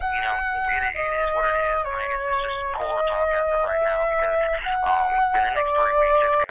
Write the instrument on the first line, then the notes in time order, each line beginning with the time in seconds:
flute
0.00 F#5
0.94 D#5
1.83 C#5
2.77 D#5
3.67 E5
4.63 F#5
5.55 D5